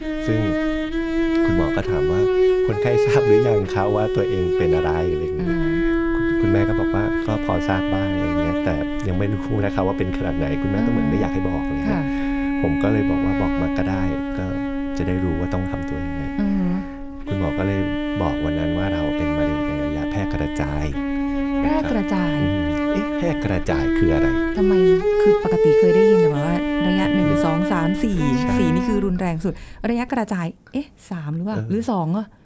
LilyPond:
\new Staff \with { instrumentName = "viola" } { \time 4/4 \tempo 4 = 66 dis'4 e'4 fis'4 gis'4 | fis'2 e'2 | d'2 cis'2~ | cis'1~ |
cis'2. d'4~ | d'2. cis'4 | d'2 e'4 fis'8 gis'8 | a'4 d'2 b4 | }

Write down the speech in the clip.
ซึ่งคุณหมอก็ถามว่าคนไข้ทราบหรือยังคะว่าตัวเองเป็นอะไรอะไรอย่างนี้อ่าคุณคุณแม่ก็บอกว่าก็พอทราบบ้างอะไรอย่างเงี้ย แต่ยังไม่รู้นะคะว่าเป็นขนาดไหน คุณแม่ก็เหมือนไม่อยากให้บอกอะไรเงี้ค่ะยผมก็เลยบอกว่าบอกมาก็ได้ก็จะได้รู้ว่าต้องทำตัวยังไงอืมคุณหมอก็เลยบอกวันนั้นว่าเราเป็นมะเร็งในระยะแพร่กระจายแพร่กระจายอืมเอ๊ะ แพร่กระจายคืออะไรทำไมคือปกติเคยได้ยินแต่แบบว่าระยะหนึ่งสองสามสี่ใช่สี่นี่คือรุนแรงสุดระยะกระจาย เอ๊ะสามหรือว่า หรือสองอะ